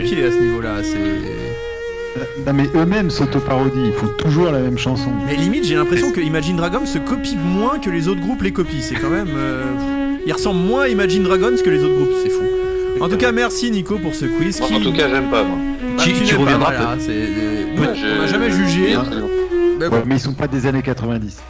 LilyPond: \new Staff \with { instrumentName = "viola" } { \time 4/4 \tempo 4 = 97 f'4 dis'4 ais'2 | gis'1 | cis'4 f'4 cis'2~ | cis'2 dis'8 e'8 dis'8 cis'8~ |
cis'8 fis'2.~ fis'8~ | fis'2~ fis'8 dis'8 e'8 dis'8 | cis'4. b4 cis'8 dis'4~ | dis'4 cis'2 fis'8 f'8 | }